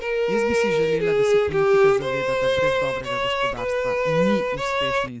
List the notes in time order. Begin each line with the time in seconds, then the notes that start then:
0.00 A#4
1.00 G#4
1.52 G4
2.00 C5
3.04 C#5
3.56 B4
4.56 C#5